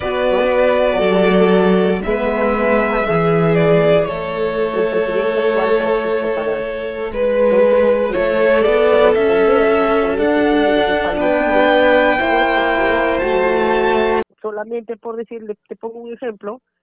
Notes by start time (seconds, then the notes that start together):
0.00 B3 F#4 B4 D5
0.98 F#3 A4
2.03 G#3 B3 B4 E5
3.06 E3 E4 G#4
3.54 D5
4.05 A3 A4 C#5
7.11 G#3 B4
8.12 A3 A4 C#5
8.62 B3 D5
9.14 C#4 E5
10.17 D4 F#5
11.17 B3 B4 G5
12.19 A#3 E4 C5
13.18 A3 F#4 A5